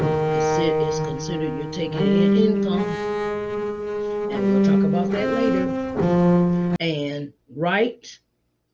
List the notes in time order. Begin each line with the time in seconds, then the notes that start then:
0.00 D#3
1.97 G3
2.77 G#3
4.36 G3
5.17 C4
6.00 F3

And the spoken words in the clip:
because It's considered you're taking in income, and we'll talk about that later. And right